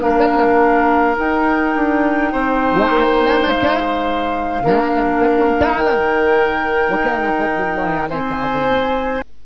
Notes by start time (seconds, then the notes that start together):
0.00 A#3 D4 A#4 F5
1.16 D#4 G5
1.75 D4
2.32 C4 C5
2.89 A#3
3.46 G#3 F5
4.63 A#3 D4 A#4
5.76 D#3 D#4 G5
6.91 D#4
8.09 C4 C5 G#5